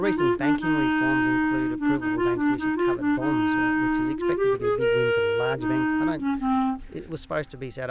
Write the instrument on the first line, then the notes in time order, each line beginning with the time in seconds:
clarinet
0.00 D#4
0.16 F4
0.38 D4
0.59 D#4
1.77 D4
1.98 D#4
2.16 F4
2.36 D4
2.57 D#4
2.76 F4
2.98 D4
3.18 D#4
4.17 F4
4.37 G4
4.59 G#4
4.78 A#4
5.58 D#4
6.17 C#4
6.37 C4